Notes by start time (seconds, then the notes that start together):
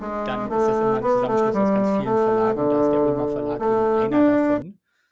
0.00 G#3
0.49 A3
1.01 B3
1.26 A3
1.53 G3
2.04 A3
2.55 D3
3.59 A3
4.09 D4